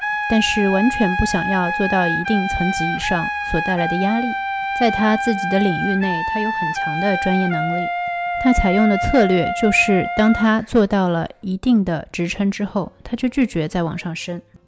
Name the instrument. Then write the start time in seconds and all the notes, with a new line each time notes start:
trumpet
0.00 G#5
2.24 G5
3.00 G#5
3.76 G5
6.00 A5
6.75 G5
7.50 F5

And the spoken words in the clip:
但是完全不想要做到一定层级以上所带来的压力。在她自己的领域内，她有很强的专业能力。她采用的策略就是，当她做到了一定的职称之后，她就拒绝再往上升，